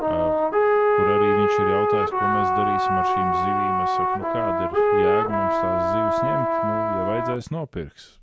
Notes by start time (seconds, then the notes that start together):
0.00 D#4
0.52 G#4
2.11 F#4
4.21 E4
4.72 G#4
5.28 E4